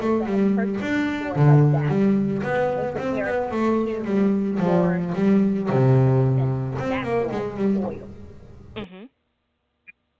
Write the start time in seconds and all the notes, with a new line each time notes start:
0.00 A3
0.26 G3
0.81 D4
1.35 D3
1.88 G3
2.42 B3
2.98 C4
3.24 B3
3.50 A3
4.04 G3
4.59 F3
5.14 G3
5.69 C3
6.78 C4
7.03 A#3
7.31 G#3
7.56 G3